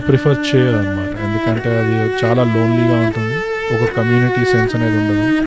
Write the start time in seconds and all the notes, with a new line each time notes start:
0.00 D4
1.16 E4
1.57 F#4
2.36 E4
3.12 A4
3.90 F#4
4.67 D#4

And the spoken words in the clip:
ప్రిఫర్ చేయదనమాట ఎందుకంటే అది చాలా లోన్లీగా ఉంటుంది. ఒక కమ్యూనిటీ సెన్స్ అనేది ఉండదు.